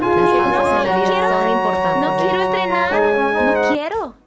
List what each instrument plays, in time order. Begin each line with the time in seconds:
0.00 tuba F4, trombone F4, horn G#4, trumpet G#5
0.45 tuba C#4, horn C#5
0.85 tuba F#3, trombone F#4, trumpet A#5
2.69 trombone F4
2.91 tuba G#3, trombone D#4, trumpet G#5
3.14 trombone C#4
3.33 trombone D#4, horn C5
3.55 trumpet F#5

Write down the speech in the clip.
Las pausas en la vida son importantes, No quiero hecho. entrenar, no quiero.